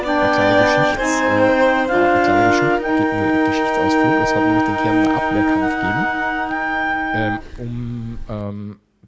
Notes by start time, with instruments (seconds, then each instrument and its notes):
0.00 cello B3, saxophone D4, violin D5, clarinet G5
0.96 cello C4, saxophone D#4, violin C5, clarinet G#5
1.39 clarinet G5
1.87 cello D4, saxophone F4, clarinet F5
2.32 violin A#4
2.78 cello D#4, saxophone D#4, clarinet G5
5.60 clarinet F#5
6.47 clarinet G5